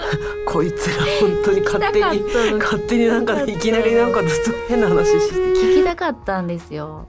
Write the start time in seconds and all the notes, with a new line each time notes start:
0.00 G#4
3.53 A#4
4.70 G#4
5.30 F#4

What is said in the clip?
こいつら本当に勝手に勝手になんかいきなりなんかずっと変な話してき聞きたかったんですよ。